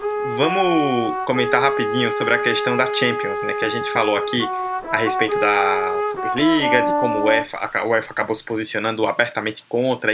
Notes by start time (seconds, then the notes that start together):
0.00 G#4
0.42 F#4
1.34 G#4
4.39 F#4
4.83 E4
5.05 F#4
5.27 G#4
6.16 F#4
6.38 E4
6.60 D4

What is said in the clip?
Vamos comentar rapidinho sobre a questão da Champions, né? Que a gente falou aqui a respeito da Superliga, de como o UEFA, a UEFA acabou se posicionando abertamente contra